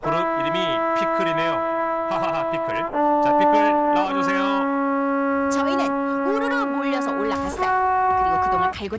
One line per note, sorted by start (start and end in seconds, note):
0.03 2.92 E4
2.92 4.06 D4
4.06 7.56 C#4
7.56 8.73 F#4